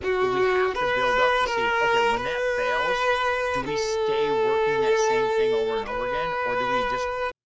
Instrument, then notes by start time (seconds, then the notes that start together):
violin
0.03 F#4
0.75 B4
1.46 A#4
2.17 B4
3.66 A4
5.86 B4